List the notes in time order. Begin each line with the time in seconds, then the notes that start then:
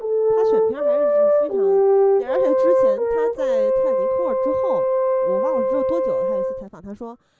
0.00 A4
0.76 D5
1.49 G4
2.26 C5
2.97 A#4
3.37 C5